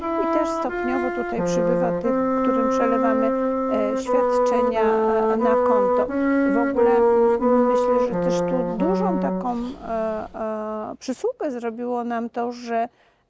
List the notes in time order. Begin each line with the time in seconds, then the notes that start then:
0.00 E4
0.67 F4
1.36 F3
2.02 C4
4.04 B3
4.73 A3
5.38 B3
6.07 C#4
6.75 A#3
7.39 B3
8.11 F3
8.77 F#3